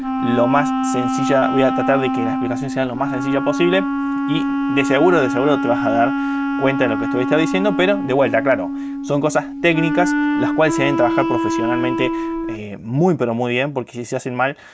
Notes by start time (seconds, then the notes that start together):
0.00 C4
2.92 C#4
9.70 D4
10.63 E4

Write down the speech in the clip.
lo más sencilla, voy a tratar de que la explicación sea lo más sencilla posible y de seguro, de seguro te vas a dar cuenta de lo que estar diciendo, pero de vuelta, claro, son cosas técnicas las cuales se deben trabajar profesionalmente eh, muy pero muy bien porque si se hacen mal